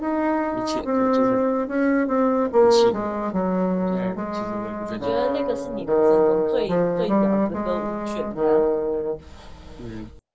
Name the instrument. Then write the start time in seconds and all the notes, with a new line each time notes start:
bassoon
0.00 D#4
0.84 C4
1.67 C#4
2.07 C4
2.52 A#3
2.92 G#3
3.32 F#3
4.15 G#3
4.99 C#3
5.86 D#3
6.67 F3
7.07 G3
7.53 G#3
8.34 D#3